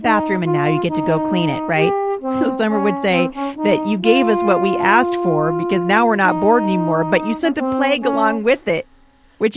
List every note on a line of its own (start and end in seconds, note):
0.00 0.42 D#4
0.42 0.86 F4
0.86 1.74 D#4
1.74 2.18 G4
2.18 2.63 C4
2.65 3.08 C#4
3.08 3.31 C4
3.32 3.54 C#4
3.54 3.98 D#4
3.98 6.20 F4
6.20 7.40 D#4
7.40 7.51 C#4
7.55 7.98 C4
7.98 8.42 C#4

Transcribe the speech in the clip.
bathroom. And now you get to go clean it, right? So Summer would say that you gave us what we asked for because now we're not bored anymore, but you sent a plague along with it, which